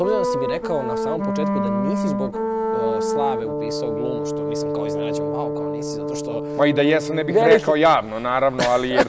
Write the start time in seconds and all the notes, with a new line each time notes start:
0.00 B3
0.61 A3
1.17 G3
2.31 A3
3.42 D3